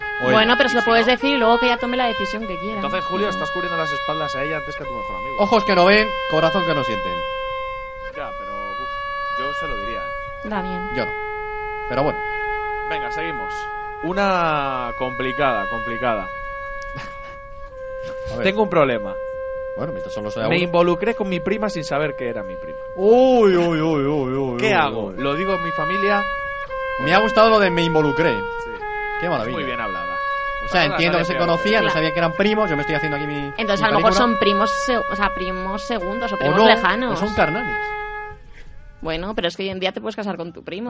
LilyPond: \new Staff \with { instrumentName = "oboe" } { \time 4/4 \tempo 4 = 50 gis'4 ais'8 c''8 cis''2 | c''2~ c''8. cis''4~ cis''16~ | cis''8. gis'2. cis''16~ | cis''2~ cis''8. c''4~ c''16~ |
c''1~ | c''4 cis''4~ cis''16 c''8. ais'4 | gis'8 cis''4. c''4 gis'4 | cis''2 c''4 gis'4 | }